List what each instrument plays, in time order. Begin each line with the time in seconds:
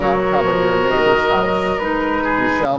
0.00 bassoon F#3, clarinet F#4, oboe A#4, flute C#5
0.43 bassoon F3
0.88 bassoon D#3, flute D#5
1.34 bassoon F#3
1.78 bassoon G#3, clarinet D#4, flute B4
2.23 oboe G#4